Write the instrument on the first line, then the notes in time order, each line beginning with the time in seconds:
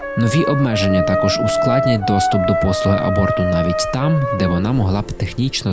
flute
0.00 C#5
0.68 D#5
1.31 E5
2.00 F#5
2.32 E5
2.64 D#5
3.98 C#5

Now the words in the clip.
Нові обмеження також ускладнять доступ до послуги аборту навіть там, де вона могла б технічно